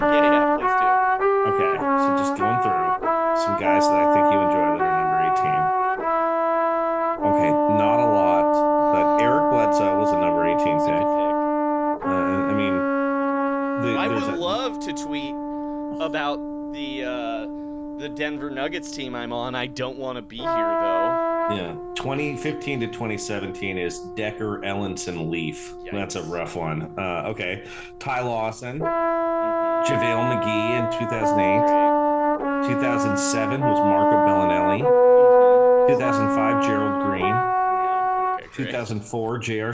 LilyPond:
\new Staff \with { instrumentName = "trombone" } { \time 4/4 \tempo 4 = 50 d'8 fis'8 g'8 cis'8 fis'8 e'8 d'4 | fis'4 e'4 d'2~ | d'2 cis'2 | d'1~ |
d'4 e'4 f'2~ | f'1 | e'2 d'4 cis'4 | d'4 b4 cis'4 fis'4 | }